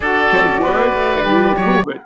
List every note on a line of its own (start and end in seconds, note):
0.00 0.31 D4
0.00 1.21 F#4
0.00 0.60 A4
0.00 1.84 D5
0.31 0.46 C4
0.48 0.61 C#4
0.61 0.92 B3
0.61 1.56 B4
0.93 1.24 A3
1.21 1.55 G3
1.21 1.83 G4
1.56 1.84 F#3
1.56 1.84 C#5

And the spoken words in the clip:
can work, and we will prove it.